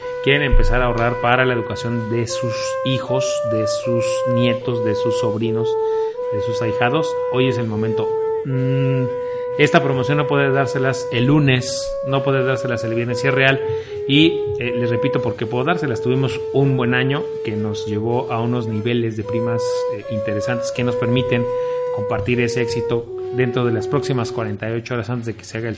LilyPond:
\new Staff \with { instrumentName = "horn" } { \time 4/4 \tempo 4 = 78 b'2. c''4 | d''4 c''4 b'4 a'4 | b'2 a'4 b'4~ | b'2. cis''4~ |
cis''4 b'8 a'8 gis'4 b'4 | a'1~ | a'4 b'4 cis''4 b'4~ | b'4 ais'4 fis'2 | }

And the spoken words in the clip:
quieren empezar a ahorrar para la educación de sus hijos, de sus nietos, de sus sobrinos, de sus ahijados. Hoy es el momento. Mm, esta promoción no puede dárselas el lunes, no puede dárselas el viernes, si es real. Y eh, les repito, porque puedo dárselas. Tuvimos un buen año que nos llevó a unos niveles de primas eh, interesantes que nos permiten compartir ese éxito dentro de las próximas 48 horas antes de que se haga el